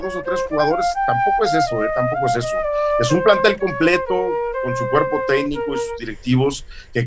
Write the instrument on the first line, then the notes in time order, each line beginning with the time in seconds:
flute
0.00 C#5
0.24 C5
0.50 D5
0.58 G5
0.70 F5
0.94 G5
1.43 F5
1.66 D#5
2.14 F5
2.39 D#5
2.63 D5
3.08 C5
3.58 C#5
3.82 C5
4.05 A#4
4.53 C5
5.53 A#4